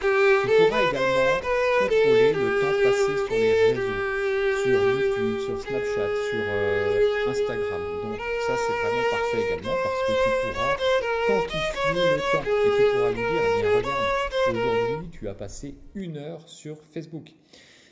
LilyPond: \new Staff \with { instrumentName = "violin" } { \time 4/4 \tempo 4 = 128 g'4 a'8 b'8 c''4 b'4 | a'4 g'2 a'4 | g'1 | gis'1~ |
gis'4. ais'2~ ais'8~ | ais'8 c''2 cis''8 c''8 ais'8~ | ais'8 dis''8 cis''8 c''8 cis''8 gis'4. | ais'4 gis'8 cis''4 c''8 ais'4 | }